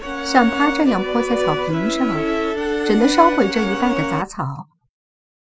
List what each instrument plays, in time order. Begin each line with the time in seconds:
0.00 cello A#3, viola C#4, violin C#5 F#5
0.85 cello B3, viola F#4, violin B4 D5
1.70 cello C#4, viola E4, violin E5
2.13 violin A4
2.54 cello D4, viola D4, violin F#5
2.99 violin B4
3.39 cello A#3, viola C#4, violin C#5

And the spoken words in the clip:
像他这样泼在草坪上，只能烧毁这一带的杂草。